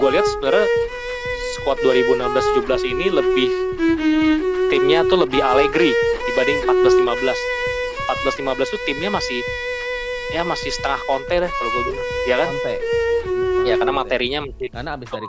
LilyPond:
\new Staff \with { instrumentName = "viola" } { \time 4/4 \tempo 4 = 136 gis'4 ais'4 b'2 | ais'4 gis'4 fis'2~ | fis'8 e'8 dis'4 fis'2 | gis'4 ais'4 b'4 fis'4 |
b'2 cis''4 b'4~ | b'1~ | b'2 cis''4 b'4~ | b'4 ais'4 fis'2 | }